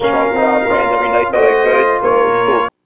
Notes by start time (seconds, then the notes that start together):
0.00 A#3 C#4 A#4 F5
0.32 C4 D#4
0.69 C#4 F4
1.32 A3 F#4 C5 D#5
1.70 F4
2.01 A#3 A#4 C#5